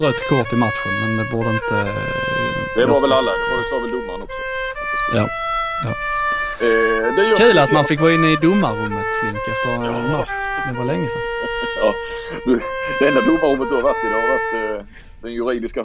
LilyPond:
\new Staff \with { instrumentName = "oboe" } { \time 4/4 \tempo 4 = 130 ais'8 c''8 cis''2 c''8 ais'8 | c''2~ c''16 ais'4.~ ais'16~ | ais'4~ ais'16 c''4 d''4 e''8.~ | e''8. d''4. cis''4 a'8.~ |
a'4~ a'16 d''4 c''8 ais'8 a'8.~ | a'16 c''4 ais'4 g'4 ais'8.~ | ais'2.~ ais'16 c''8.~ | c''4. ais'8 a'2 | }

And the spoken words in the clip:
rött kort i matchen, men det borde inte. Det var väl alla. Det var, sa väl domaren också. Att det skulle ja. ja. Eh, Kul att man fick vara inne i domarrummet Flink efter en ja. match. Det var länge sedan. ja, du, det enda domarrummet du har varit i det har varit eh, den juridiska